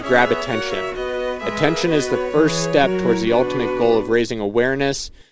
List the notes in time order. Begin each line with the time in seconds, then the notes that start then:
0.00 C#4 G#4 C#5 E5
0.24 B3
0.45 A#3 F#4 F#5
0.71 E5
0.94 B3 B4 D#5
1.39 G#3 G#4 E5
1.63 A#3
1.85 B3 F#4 D#5
2.14 C#5
2.32 E3 G#4
2.81 F#3 F#4 A#4
3.02 E4
3.25 B2 D4 F#4 B4